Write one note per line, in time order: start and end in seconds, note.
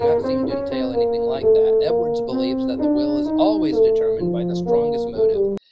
0.00 0.21 A#3
0.23 0.46 C4
0.49 0.70 C#4
0.70 0.93 C4
0.93 1.39 A#3
1.41 1.86 A3
1.86 2.30 A#3
2.30 2.77 C4
2.79 3.25 D4
3.25 3.71 D#4
3.72 4.19 A3
4.20 4.66 F3
4.66 5.12 A#3
5.16 5.34 A3
5.34 5.57 G3